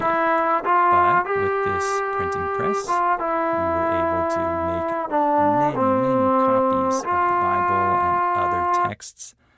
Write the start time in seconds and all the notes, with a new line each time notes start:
0.00 E4
0.64 F4
1.25 G4
2.87 F4
3.19 E4
5.09 D4
5.75 C4
7.04 F4